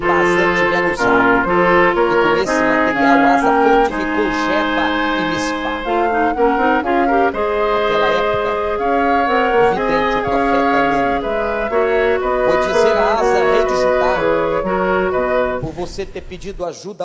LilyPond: <<
  \new Staff \with { instrumentName = "flute" } { \time 4/4 \tempo 4 = 123 c''2 ais'4 c''4 | cis''4 dis''4 f''4 g''4 | gis''1 | f''4 fis''4 f''4 dis''4~ |
dis''2 f''4 fis''4 | gis''4 f''2 e''4~ | e''4 dis''4 e''4 fis''8 e''8 | dis''4 cis''2 dis''4 | }
  \new Staff \with { instrumentName = "oboe" } { \time 4/4 a'2 f'4 a'4 | ais'4 gis'2 ais'4 | c''1~ | c''4 ais'4 gis'8 ais'8 c''4~ |
c''2 cis''2 | dis''4 cis''2 b'4 | cis''4 b'2 cis''4 | b'2 ais'4 b'4 | }
  \new Staff \with { instrumentName = "clarinet" } { \time 4/4 f'2 cis'4 f'4~ | f'4 dis'4 cis'2 | dis'1 | f'8 dis'8 cis'8 dis'8 f'8 g'8 gis'4~ |
gis'2. ais'4 | gis'1 | fis'2 gis'4 fis'4~ | fis'4 gis'4 fis'2 | }
  \new Staff \with { instrumentName = "bassoon" } { \time 4/4 f2 ais,4 f4 | ais4 c'4 cis'4 ais4 | gis1 | a4 ais8 c'8 cis'4 gis4~ |
gis2 cis'4 c'8 ais8 | c'4 cis'2 gis4 | ais4 b4 ais8 gis8 ais4 | b4 e4 fis4 b,4 | }
>>